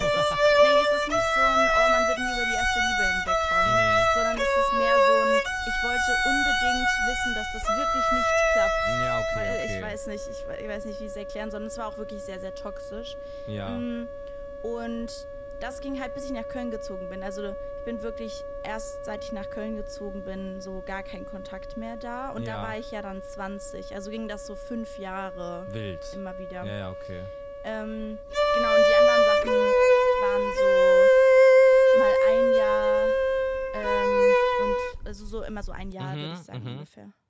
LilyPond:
\new Staff \with { instrumentName = "violin" } { \time 4/4 \tempo 4 = 55 d''4 e''4 fis''4 e''4 | cis''4 fis''2 e''4~ | e''4 cis''2.~ | cis''1~ |
cis''1~ | cis''1~ | cis''2 d''4 b'4 | c''2. b'4 | }